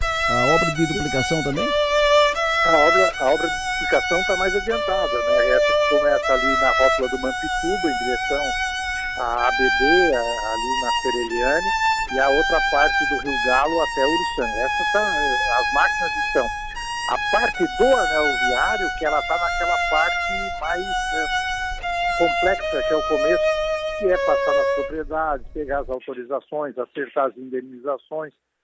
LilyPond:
\new Staff \with { instrumentName = "violin" } { \time 4/4 \tempo 4 = 77 e''4 fis''4 d''4 e''4 | fis''2 d''2 | e''4 fis''2. | g''4 ais''4. a''4 g''8~ |
g''4 gis''8 ais''4 gis''4.~ | gis''4. ais''8 gis''8 fis''4.~ | fis''8 f''2 fis''4. | f''4 dis''2 cis''4 | }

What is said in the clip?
A obra de duplicação também? A obra, a obra de duplicação está mais adiantada, né? Essa que começa ali na rótula do Mampituba, em direção à ABB, ali na Fereliane, e a outra parte do Rio Galo até Uruçanga. Essa tá, as máquinas estão a parte do anel viário, que ela está naquela parte mais é, complexa, que é o começo, que é passar nas propriedades, pegar as autorizações, acertar as indenizações.